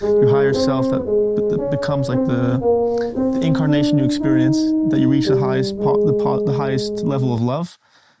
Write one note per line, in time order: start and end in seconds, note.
0.01 0.53 G#3
0.54 1.05 C4
1.05 1.58 G#3
1.58 2.10 C#4
2.11 2.61 C4
2.61 3.14 A#3
3.15 3.67 C4
3.67 4.20 D4
4.20 5.25 D#4
5.25 5.77 G3
5.77 7.35 G#3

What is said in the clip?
your higher self that, that becomes like the the incarnation you experience, that you reach the highest the, the highest level of love,